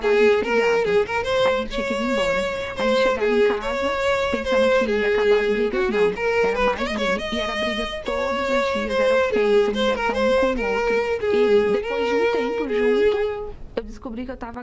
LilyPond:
\new Staff \with { instrumentName = "violin" } { \time 4/4 \tempo 4 = 142 gis'4 ais'4 gis'8 ais'8 c''4 | cis''2~ cis''8 c''4 gis'8~ | gis'8 cis''2 c''4 gis'8~ | gis'4. fis'8 gis'8 ais'4 b'8 |
cis''16 dis''16 cis''8 dis''2 cis''4~ | cis''4 c''4 gis'4 c''8 ais'8 | c''4 ais'4. gis'4. | ais'2 gis'2 | }